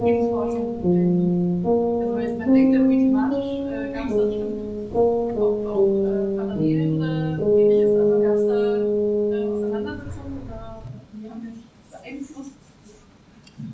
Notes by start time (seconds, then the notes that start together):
0.00 A#3
0.82 F3
1.64 A#3
2.45 C4
3.27 C#4
4.09 G#3
4.94 A#3
5.35 G#3
5.74 G3
6.55 D#3
7.40 G#3